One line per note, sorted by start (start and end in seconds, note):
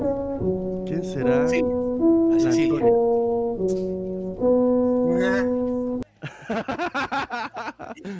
0.00 0.40 C#4
0.40 1.20 F#3
1.21 1.99 B3
1.99 2.79 E4
2.80 3.57 A#3
3.57 4.37 F#3
4.40 6.00 B3